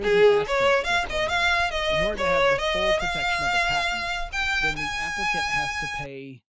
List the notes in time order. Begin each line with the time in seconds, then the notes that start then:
0.03 G#4
0.47 C#5
0.84 F5
1.09 D#5
1.29 F5
1.71 D#5
2.17 C#5
2.58 D#5
2.99 F5
4.32 G5
4.76 G#5